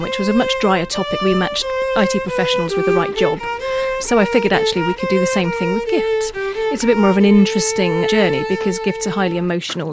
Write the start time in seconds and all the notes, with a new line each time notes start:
0.00 C5
0.91 D5
1.61 C5
2.27 B4
2.68 G4
3.14 A4
3.39 A#4
3.59 C5
4.06 A#4
4.51 A4
4.74 A#4
4.97 C5
5.42 A#4
5.85 A4
6.33 G4
6.54 A4
6.80 A#4
7.19 A4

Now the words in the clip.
which was a much drier topic. We matched IT professionals with the right job. So I figured actually we could do the same thing with gifts. It's a bit more of an interesting journey because gifts are highly emotional.